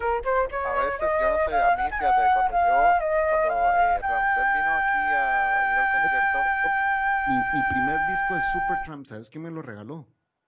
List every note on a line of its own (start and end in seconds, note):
0.00 0.22 A#4
0.24 0.49 C5
0.51 0.99 C#5
0.99 1.49 D#5
1.51 1.75 F5
1.75 1.88 F#5
1.90 2.00 G#5
2.00 2.50 F#5
2.51 3.00 F5
3.00 3.49 D#5
3.49 3.99 F5
4.01 8.88 G5